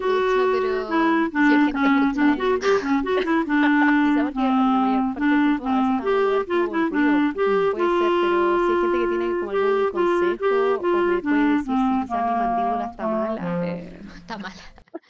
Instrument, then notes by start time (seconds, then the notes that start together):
clarinet
0.00 F#4
0.88 E4
1.31 D4
1.72 C#4
2.14 D4
2.36 F#4
2.61 G4
2.81 C#4
3.03 F#4
3.23 E4
3.46 D4
4.32 C4
5.16 D4
5.61 C4
6.02 G4
6.46 F4
6.69 E4
6.90 D4
7.35 G4
7.76 F4
9.50 G4
9.92 F4
10.39 G4
10.79 F4
11.21 D4
11.63 C4
12.07 A#3
12.98 A3
13.38 F3